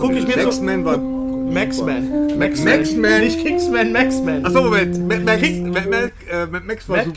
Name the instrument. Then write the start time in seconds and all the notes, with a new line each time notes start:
tuba
0.00 C4
2.10 D4
2.57 D#4
3.05 E4
3.49 F4
3.96 C4
4.44 F3
5.84 G3